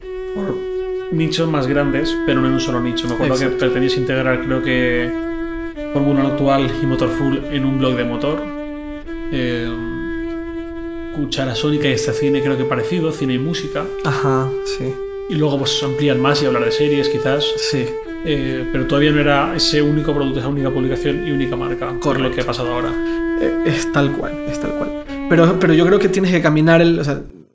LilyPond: \new Staff \with { instrumentName = "viola" } { \time 4/4 \tempo 4 = 73 fis'2 e'2 | fis'4 e'2 d'4 | e'4 d'2 e'4~ | e'2 a'2 |
g'2. a'4~ | a'2 e'2~ | e'4 f'2~ f'8 e'8~ | e'4. d'4 cis'8 fis'4 | }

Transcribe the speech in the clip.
por nichos más grandes, pero no en un solo nicho. Me acuerdo Exacto. que pretendías integrar, creo que Fórmula actual y Motor Full en un blog de motor. Eh, Cuchara Sónica y este cine creo que parecido, cine y música. Ajá, sí. Y luego pues amplían más y hablar de series quizás. Sí, Eh, pero todavía no era ese único producto, esa única publicación y única marca. es lo Correcto. que ha pasado ahora. Eh, es tal cual, es tal cual. Pero, pero yo creo que tienes que caminar, el, o sea,